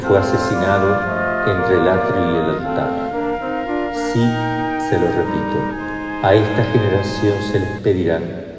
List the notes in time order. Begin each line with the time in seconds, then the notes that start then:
0.00 A3 C4 F4 C5
0.52 G3 A#3 D5
1.03 F3 A3 D#5
1.57 A#3 D5
2.33 D#5
2.60 A3 C4 F5
3.11 A#3 D4 A#4
3.39 C4 D#4
3.65 D4 F4
3.89 A#3 D4
4.14 D#4 G5
5.23 G3 A#5
5.71 G#3 G#5
5.77 C5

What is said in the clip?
fue asesinado entre el atrio y el altar. Sí, se lo repito, a esta generación se les pedirán